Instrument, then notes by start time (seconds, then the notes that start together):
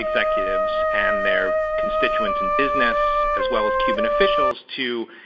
flute
0.00 D#5
2.25 D5
3.39 C5
3.96 D5